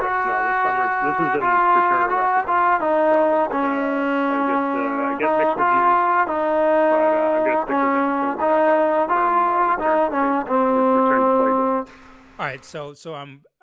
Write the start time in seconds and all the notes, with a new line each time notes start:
0.00 F#4
1.40 F4
2.09 F#4
2.47 F4
2.80 D#4
3.51 C#4
5.21 D#4
5.58 F4
6.27 D#4
7.67 C#4
8.40 D#4
9.09 F4
9.79 D#4
10.11 C#4
10.47 C4